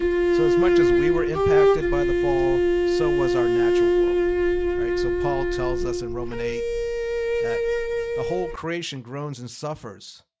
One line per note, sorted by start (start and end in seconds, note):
0.00 1.33 F4
1.33 1.79 G4
1.79 6.30 F4
6.31 8.55 A#4